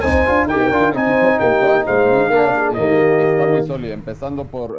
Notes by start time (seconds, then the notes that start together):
0.00 C4 D#4 C5 G#5
0.26 D4 F4
0.46 D#4 G4 A#4 G5
0.71 D4 F4
0.92 C4 D#4 C5 G#5
1.39 A#3 G4 G5
1.85 G#3 C5 F5
2.29 A#3 D4 A#4
2.55 G#4
2.73 D#3 A#3 G4 D#5